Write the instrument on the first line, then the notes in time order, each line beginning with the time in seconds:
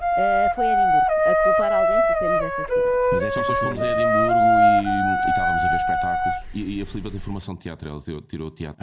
flute
0.00 F5
0.55 F#5
1.08 D#5
1.60 E5
2.14 D#5
2.40 C#5
2.69 B4
3.19 C#5
3.77 D#5
4.28 F5
4.83 F#5